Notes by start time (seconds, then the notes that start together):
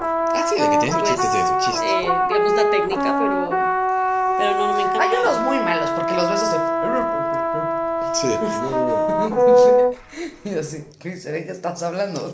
0.00 E4
0.57 D4
0.90 E4
1.17 F#4
1.74 E4
2.06 F#4
2.30 G#4
2.94 C#4
3.50 F#4
5.27 E4
8.71 D#4
9.34 B3